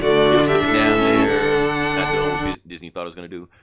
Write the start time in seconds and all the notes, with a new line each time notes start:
0.00 D3 A3 F#4 D5
0.34 D4
0.46 G4 E5
0.65 A2 A4
0.96 C#4
1.26 D3 D4 F#5